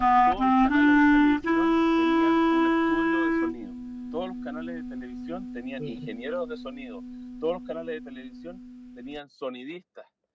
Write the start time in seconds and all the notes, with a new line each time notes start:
0.00 B3
0.38 C4
0.68 D4
1.44 E4
3.52 B3